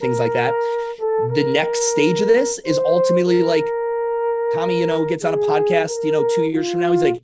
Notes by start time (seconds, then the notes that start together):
0.00 A#4
0.98 A4
1.29 A#4
2.64 C5
3.26 A#4
5.21 G#4
5.87 A#4
6.53 F4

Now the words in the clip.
things like that. The next stage of this is ultimately like Tommy, you know, gets on a podcast, you know, two years from now, he's like,